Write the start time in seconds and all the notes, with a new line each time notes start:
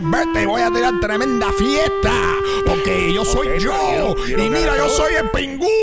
0.00 E4
0.53 F4
1.08 G4
4.31 A4